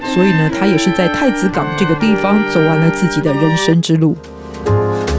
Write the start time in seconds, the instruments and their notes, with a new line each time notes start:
0.00 tuba C4, viola D#4, trumpet C5, oboe A5
0.48 tuba C#4, viola E4, trumpet A#4, oboe G5
0.76 trumpet A4
0.99 tuba D4, viola D4
1.25 trumpet A#4
1.52 tuba D3, trumpet C5, oboe F#5
1.99 tuba G3, trumpet A#4, oboe G5
3.24 viola G4, trumpet D5, oboe A#5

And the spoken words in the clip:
所以呢，他也是在太子港这个地方走完了自己的人生之路。